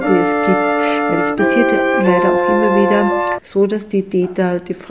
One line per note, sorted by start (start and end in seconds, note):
0.00 1.36 D4
0.00 1.38 A4
0.00 1.36 D5
0.00 1.35 F5
1.37 2.03 E4
1.37 2.04 G4
1.37 3.08 C5
1.37 2.04 G5
2.03 3.37 F4
2.03 3.38 F4
2.03 3.38 A5
3.08 3.38 D5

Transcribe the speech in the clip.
die es gibt, weil es passiert leider auch immer wieder so, dass die Täter die,